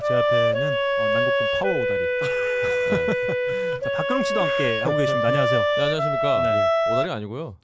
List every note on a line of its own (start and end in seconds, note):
0.00 0.53 D5
0.53 1.62 C#5
1.62 3.80 B4
3.81 4.86 C#5
4.86 5.96 D5
5.97 7.06 E5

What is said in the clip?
제 앞에는 어, 난곡동 파워 오다리. 자, 박근홍 씨도 함께 하고 계십니다. 안녕하세요. 네, 안녕하십니까? 네. 예. 오다리 아니고요.